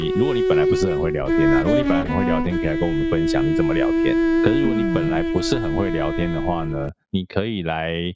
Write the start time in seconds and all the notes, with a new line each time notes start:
0.00 F#4
1.26 E4
1.65 D4
1.84 C#4
2.06 B3
2.50 E4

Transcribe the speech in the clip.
如果你本来不是很会聊天啊，如果你本来很会聊天，可以来跟我们分享你怎么聊天。可是如果你本来不是很会聊天的话呢，嗯、你可以来